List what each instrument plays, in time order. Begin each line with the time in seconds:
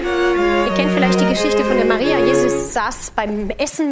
0.00 cello A#3, viola F4, violin C#5 F#5
0.36 cello G#3, violin F5
0.68 cello F#3, viola A#4, violin D#5
1.01 violin C5
1.17 violin A#4
1.34 cello G#3, viola G#4, violin C5
1.67 viola F#4
2.00 cello C#3, viola F4, violin G#4 C#5